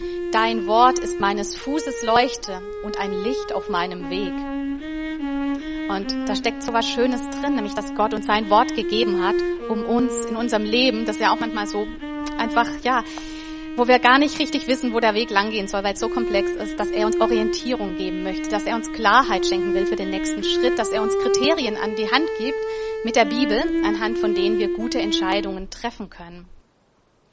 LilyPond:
\new Staff \with { instrumentName = "viola" } { \time 4/4 \tempo 4 = 75 f'2 ais'4 gis'4~ | gis'4 cis'4 dis'8 cis'8 dis'8 c'8 | cis'2~ cis'8 dis'8 f'4 | ais4 dis'2 d'4 |
dis'1 | f'8. dis'16 f'4 dis'2 | f'4 dis'8 f'8 g'4 a'4~ | a'4 d'8 e'8 f'4 e'4 | }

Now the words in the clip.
Dein Wort ist meines Fußes Leuchte und ein Licht auf meinem Weg. Und da steckt so was Schönes drin, nämlich dass Gott uns sein Wort gegeben hat, um uns in unserem Leben, das ist ja auch manchmal so einfach, ja, wo wir gar nicht richtig wissen, wo der Weg langgehen soll, weil es so komplex ist, dass er uns Orientierung geben möchte, dass er uns Klarheit schenken will für den nächsten Schritt, dass er uns Kriterien an die Hand gibt mit der Bibel, anhand von denen wir gute Entscheidungen treffen können.